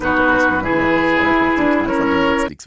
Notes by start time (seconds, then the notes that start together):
0.00 B3 D#4 F#4 B4
0.61 E3 E4 G#4
1.23 E4
1.56 D4
1.85 C#4 A#4 C#5